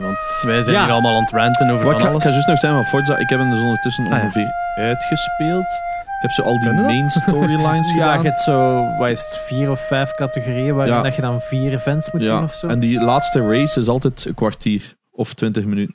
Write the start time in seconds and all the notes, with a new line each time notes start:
0.00 D#5
0.86 G5
1.32 F5
1.71 D#5
2.18 F5
2.61 G5
3.88 G#5
4.32 F5
6.06 G5
7.32 G#5
8.22 F5
9.06 D#5
12.93 F5
13.36 D#5